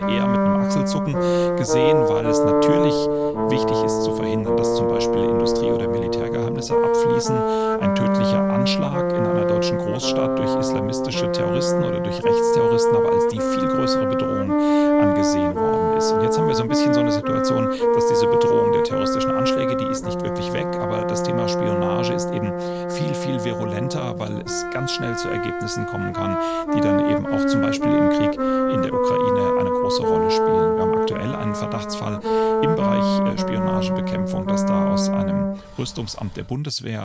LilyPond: \new Staff \with { instrumentName = "bassoon" } { \time 4/4 \tempo 4 = 54 g4 f8 dis8 d4 a,4 | ais,2 ais8 a8 g4 | f4 c4 f4 ais4 | c'4 d'4 a4 d'8 c'8 |
ais4 c'4 f2~ | f2 f'4. e'8 | d'8 cis'8 d'8 c'8 b4 a4 | gis4 a8 g8 fis4 g4 | }